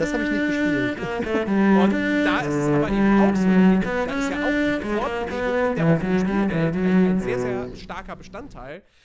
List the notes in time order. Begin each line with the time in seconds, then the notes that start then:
0.00 D4
0.98 A#3
1.24 A3
1.46 G3
1.90 D4
2.39 D3
2.87 G3
3.33 F#3
3.84 B3
4.08 C#4
4.32 D4
4.82 G#3
5.02 A#3
5.30 B3
5.76 E3
6.01 F#3
6.25 G3
6.51 E3
6.72 F#3
7.20 B2